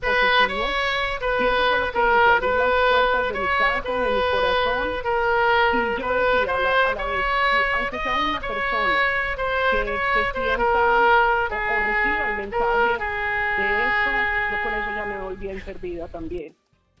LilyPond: \new Staff \with { instrumentName = "oboe" } { \time 4/4 \tempo 4 = 125 b'4 cis''4. b'4. | ais'4 b'2 cis''4 | b'2~ b'8 ais'4.~ | ais'8 b'4 c''4 cis''4.~ |
cis''8 dis''4 cis''2 c''8~ | c''8 cis''4 c''8 ais'2 | gis'2 ais'4 gis'4~ | gis'1 | }